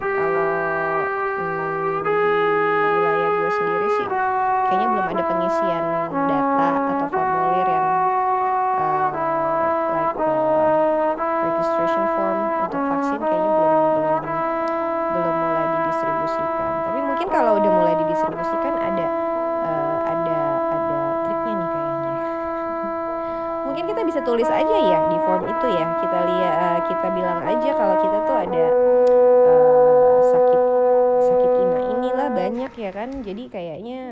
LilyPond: \new Staff \with { instrumentName = "trombone" } { \time 4/4 \tempo 4 = 59 g'2 gis'2 | fis'4 e'4 cis'4 fis'4~ | fis'4 e'4 dis'4 e'4~ | e'8 cis'8 dis'4 e'2~ |
e'4 dis'4 e'2~ | e'1 | dis'4 e'2 dis'4 | b1 | }